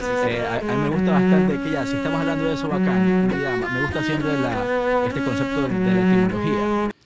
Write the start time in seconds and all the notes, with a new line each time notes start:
0.00 B3
0.33 A#3
0.61 G#3
0.94 F#3
1.50 C#4
2.70 F#3
3.32 F#4
3.62 F4
3.92 D#4
4.21 C#4
4.53 B3
5.11 C#4
5.70 F#3
6.30 G#3